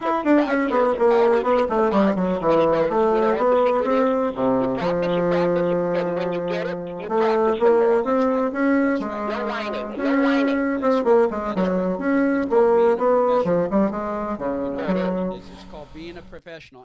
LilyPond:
\new Staff \with { instrumentName = "bassoon" } { \time 4/4 \tempo 4 = 125 e'8 d'8 cis'8 b8 ais4 b8 a8 | g8 fis8 e4 a4 b4 | c'4 c4 f2~ | f2~ f8. a4 ais16~ |
ais8. c'4 cis'4 gis4~ gis16~ | gis8. cis'4.~ cis'16 c'8 ais8 gis8 | fis4 cis'4 ais4 b4 | f8 g8 gis4 cis4 fis4 | }